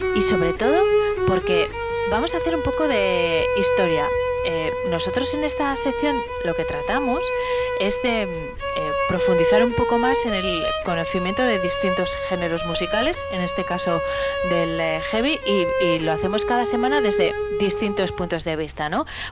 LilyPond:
\new Staff \with { instrumentName = "violin" } { \time 4/4 \tempo 4 = 105 fis'4 gis'4 fis'8 gis'8 ais'4 | b'1~ | b'2 ais'4 b'4~ | b'2. cis''4 |
b'4 ais'4 dis''4 cis''4~ | cis''2 dis''4 cis''4~ | cis''2. c''4 | gis'1 | }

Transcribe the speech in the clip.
Y sobre todo porque vamos a hacer un poco de historia. Eh, nosotros en esta sección lo que tratamos es de eh, profundizar un poco más en el conocimiento de distintos géneros musicales, en este caso del eh, heavy, y, lo hacemos cada semana desde distintos puntos de vista, ¿no?